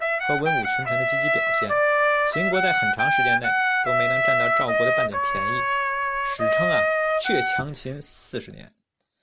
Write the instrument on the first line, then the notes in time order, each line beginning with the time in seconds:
trumpet
0.00 E5
0.20 F#5
0.44 G5
0.64 F#5
0.85 E5
1.68 D5
2.32 E5
2.53 F#5
2.98 G5
3.43 F#5
3.85 E5
4.67 D#5
5.12 C#5
6.38 D#5
7.23 F#5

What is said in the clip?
和文武群臣的积极表现，秦国在很长时间内都没能占到赵国的半点便宜，史称啊“却强秦四十年”。